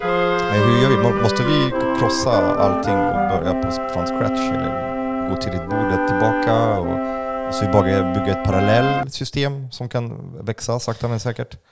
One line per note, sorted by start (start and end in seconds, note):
0.00 0.54 F3
0.00 0.53 G#4
0.00 1.13 C5
0.00 0.56 F5
0.54 1.67 G3
0.54 1.41 G4
0.54 1.70 D5
1.15 1.71 B4
1.41 1.69 F4
1.70 2.26 C3
1.70 2.27 E4
1.70 8.49 G4
1.70 2.26 C5
2.27 2.55 B3
2.27 2.55 D4
2.27 2.83 D5
2.55 2.83 A3
2.55 2.83 C4
2.83 3.12 B3
2.83 3.11 D4
2.83 3.39 F5
3.12 3.40 G3
3.12 3.41 B3
3.40 5.66 C4
3.40 5.68 E5
5.66 6.79 B3
5.66 6.79 D4
5.66 6.52 G5
6.52 6.81 F5
6.81 8.50 C4
6.81 9.03 C4
6.81 8.50 E5
8.49 9.03 G#3
8.49 9.03 C5
8.49 9.03 F5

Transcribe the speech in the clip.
Men hur gör vi? Må- Måste vi krossa allting och börja på, från scratch? Eller gå till ett bordet tillbaka? Och måste vi bara bygga ett parallellsystem som kan växa sakta men säkert?